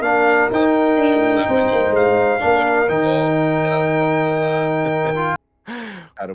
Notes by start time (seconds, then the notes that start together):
0.00 A#3 D4 A#4 F5
0.50 D#4 G5
0.96 D4
1.46 C4 C5
1.71 A#3
1.89 G#3 F5
2.39 A#3 D4 A#4
2.88 D#3 D#4 G5
5.15 F4